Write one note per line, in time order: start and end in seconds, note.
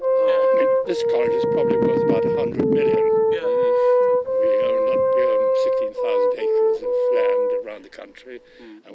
0.00 0.85 C5
0.85 2.54 A#4
2.56 3.40 A4
3.40 4.24 B4
4.24 5.93 C5
5.94 6.36 B4
6.37 6.80 A4
6.81 7.66 B4